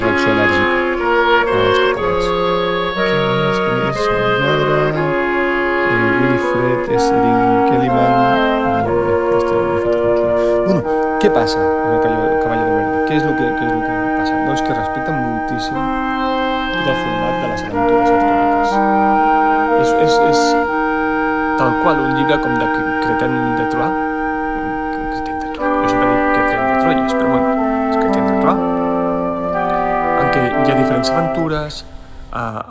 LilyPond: <<
  \new Staff \with { instrumentName = "flute" } { \time 4/4 \tempo 4 = 61 cis''2. dis''4~ | dis''4 cis''2 fis''4 | f''8 dis''16 f''16 cis''4 d''4 g''4~ | g''1~ |
g''4 gis''4 f''4 g''4 | f''4 g''2.~ | g''2 d''4 e''4~ | e''4 d''2 e''4 | }
  \new Staff \with { instrumentName = "oboe" } { \time 4/4 gis'4 ais'8 c''8 cis''2 | c''4 gis'2 ais'4 | c''4 ais'2.~ | ais'1 |
c''2 ais'2~ | ais'1~ | ais'2 g'2 | a'2 g'2 | }
  \new Staff \with { instrumentName = "clarinet" } { \time 4/4 f'4. fis'8 gis'4 ais'4 | gis'8 fis'8 f'2 cis'4 | c'4 f'2 dis'4~ | dis'1~ |
dis'2 d'4 dis'4~ | dis'8 d'8 dis'2.~ | dis'2 d'4 c'4~ | c'2 b4 c'4 | }
  \new Staff \with { instrumentName = "bassoon" } { \time 4/4 cis'8 c'8 ais4 f4 fis4 | gis4 cis4 cis'8 b8 ais4 | a4 ais4 ais,4 dis4~ | dis2 dis'2 |
c'4 f4 ais8 gis8 g8 gis8 | ais4 dis2.~ | dis2 b4 c'8 b8 | a8 g8 f4. e8 d8 c8 | }
>>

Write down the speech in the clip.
reacció al·lèrgica als cacauets. Què més? Què més? Segon lladre... Eh, Winifred Erin Kellyman... Molt bé, de Winifred és molt xula. Bueno, què passa amb el Cavallero Verde? Què és el que, què és el que passa? Doncs que respecta moltíssim tot el format de les aventures artúriques. És, és, és tal qual un llibre com de Creten de Troyes, Creten de Troyes, jo sempre dic Creten de Troyes, però bueno, és Creten de Troyes, en què hi ha diferents aventures, eh,